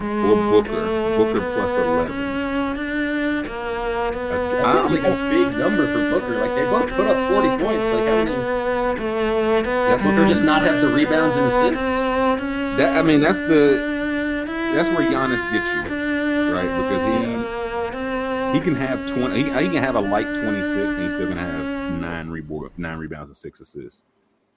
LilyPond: \new Staff \with { instrumentName = "cello" } { \time 4/4 \tempo 4 = 87 gis4 a4 b4 cis'4 | d'4 ais4 b4 cis'4 | d'4 b4 c'4 a4 | b4 a4 b8 g8 d'4 |
b4 c'4 cis'4 d'4~ | d'4 e'4 f'4 d'4 | c'4 ais4 c'4 cis'4~ | cis'4 d'2 cis'4 | }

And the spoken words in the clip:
or Booker. Booker plus eleven. Uh, That I- feels like a big number for Booker. Like they both put up 40 points. Like how many? Does Booker just not have the rebounds and assists? That I mean, that's the that's where Giannis gets you, right? Because he Yeah. he can have twenty. He, he can have a light twenty six, and he's still gonna have nine rebound, nine rebounds, and six assists.